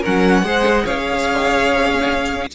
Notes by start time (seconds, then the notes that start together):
0.00 C#4 A#4 F#5
0.06 F#3
0.43 G#3 G#4 C5
0.84 C#4 C#5 F5